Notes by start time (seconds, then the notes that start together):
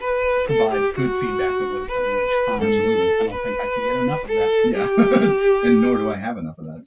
0.00 B4
0.47 A4
0.70 G4
0.96 F#4
1.88 B4
2.59 A4
3.30 B4
4.27 A4
4.74 G4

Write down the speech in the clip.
provide good feedback and wisdom, which um, Absolutely. I don't think I can get enough of that. Yeah, and nor do I have enough of that.